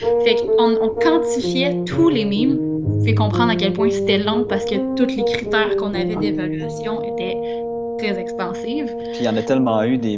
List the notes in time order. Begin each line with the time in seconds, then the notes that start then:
0.01 A#3
0.46 A3
0.96 A#3
1.42 F3
1.91 C#3
2.35 D#3
2.84 G#2
3.32 F3
3.76 G3
4.23 G#3
4.49 A#3
4.72 C4
5.17 A#3
5.44 G#3
5.66 G3
5.93 F3
6.15 D#3
6.60 A#3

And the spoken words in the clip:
Fait qu'on on quantifiait tous les mimes, fait comprendre à quel point c'était long parce que tous les critères qu'on avait d'évaluation étaient très expansive. Puis il y en a tellement eu des